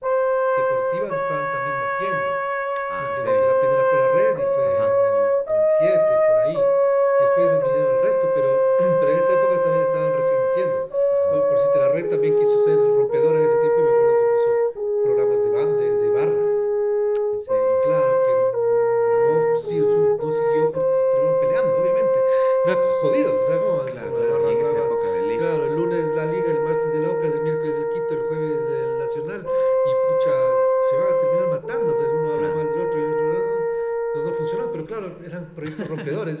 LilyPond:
\new Staff \with { instrumentName = "horn" } { \time 4/4 \tempo 4 = 55 c''4 cis''2 c''4 | cis''4 dis''4 cis''4 c''4~ | c''2 cis''4 gis'4 | ais'4. gis'2~ gis'8 |
c''4 ais'4 gis'8 ais'8 c''4~ | c''2 ais'2~ | ais'2. c''4~ | c''4 ais'2. | }